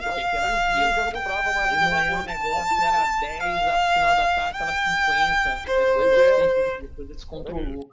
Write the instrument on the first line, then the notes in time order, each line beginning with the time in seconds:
violin
0.00 F5
1.14 G5
2.27 A5
3.40 F5
4.52 G5
5.67 C5